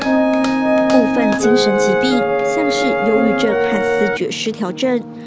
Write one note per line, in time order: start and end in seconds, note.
0.00 1.41 C4
0.00 1.38 D#4
0.00 1.41 D#5
0.00 1.40 G#5
1.38 2.09 G#3
1.38 3.46 G#4
1.38 2.09 C5
1.38 2.11 F#5
2.09 3.13 C#4
2.09 4.17 C#5
2.09 3.50 F5
3.14 3.47 C4
3.46 4.17 A#3
3.46 4.16 A#4
3.46 4.17 F#5